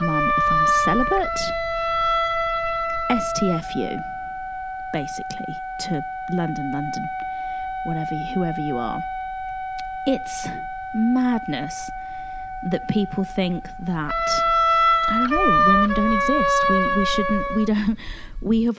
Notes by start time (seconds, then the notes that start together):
0.00 D5
1.22 E5
3.61 F#5
14.07 E5
15.30 D5
15.88 C#5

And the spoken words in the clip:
mum if I'm celibate? STFU, basically, to London, London whatever, whoever you are. It's madness that people think that I don't know, women don't exist. We we shouldn't we don't we have